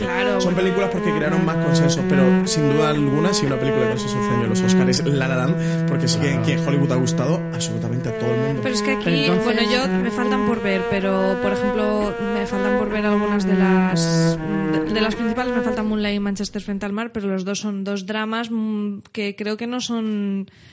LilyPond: \new Staff \with { instrumentName = "cello" } { \time 4/4 \tempo 4 = 121 b4 ais4 gis8 fis8 e4 | fis4 a4 gis4 a4 | gis4 fis4 e2~ | e1~ |
e16 a4 gis4 a4 gis8 fis16~ | fis16 gis4 ais4 b4.~ b16~ | b16 ais4 b8. gis4 fis4 | e4 dis4 gis8 ais8 b4 | }